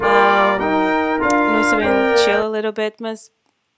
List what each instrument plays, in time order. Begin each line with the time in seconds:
0.00 tuba A#3, trombone F4, horn A#4, trumpet D5
0.59 tuba D#4, trombone D#4, trumpet G5
1.20 tuba D4, trombone F4, trumpet F5
1.80 tuba C4, trombone A#4, horn D5, trumpet G5
2.11 tuba A#3